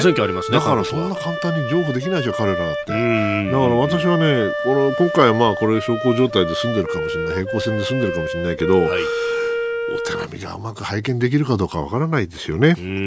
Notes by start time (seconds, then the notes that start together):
0.00 A4
1.13 D5
2.01 C#5
2.28 D5
2.87 E5
3.44 D5
5.71 D#5
6.29 D5
6.84 A#4
7.44 C5
8.57 A#4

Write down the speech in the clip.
総選挙ありますね。だからそんな簡単に譲歩できないでしょ、彼らだって。だから私はね、この今回はまあこれ、小康状態で住んでるかもしれない、平行線で住んでるかもしれないけど、はい、お手並みがうまく拝見できるかどうかわからないですよね。